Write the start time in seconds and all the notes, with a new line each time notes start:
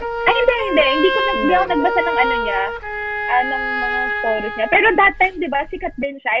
0.00 A#4
0.58 C5
1.68 A#4
2.82 G#4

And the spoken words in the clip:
ay hindi, hindi. Hindi ko, nag, hindi ako nagbasa ng ano niya, ah, ng mga stories niya. Pero that time, di ba, sikat din siya.